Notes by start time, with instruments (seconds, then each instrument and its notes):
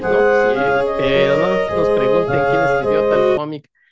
0.00 tuba G#3, viola G#4, horn C5, clarinet F#5
0.54 tuba C#4, horn C#5, clarinet F5
0.85 clarinet D#5
1.13 tuba F#3, viola A#4
1.68 tuba G#3, viola G#4, horn C5
2.26 tuba C#3, horn C#5, clarinet F5
2.82 tuba G#3, horn C5, clarinet D#5
3.11 viola F#4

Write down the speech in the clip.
No, pues sí, pero no nos pregunten quién escribió tal cómic,